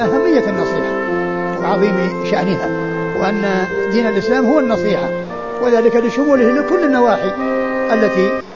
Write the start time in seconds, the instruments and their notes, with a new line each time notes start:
0.00 tuba A3, trombone C4, horn E4, trumpet A4
0.55 tuba G3
1.06 tuba F3, horn F4
1.57 horn G4, trumpet A#4
2.10 horn A4, trumpet C5
2.61 tuba E3
3.15 tuba F3, trombone F4
3.69 tuba G3, horn A#4
4.20 tuba A3, horn C5
4.74 tuba F3
5.26 tuba A#3, horn A#4, trumpet D5
6.31 tuba B3, trombone G4, horn D5
7.35 tuba C4, horn C5, trumpet D#5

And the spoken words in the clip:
أهمية النصيحة وعظيم شأنها وأن دين الإسلام هو النصيحة وذلك لشموله لكل النواحي التي